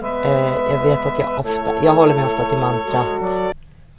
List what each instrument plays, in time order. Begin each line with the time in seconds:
0.00 bassoon G#3, horn B3, saxophone B4, clarinet E5
1.43 bassoon A3, horn E4, saxophone A4, clarinet C#5
2.84 bassoon G#3, horn F#4
3.20 bassoon F#3, clarinet D5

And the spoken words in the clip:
Eh, jag vet att jag ofta, jag håller mig ofta till mantrat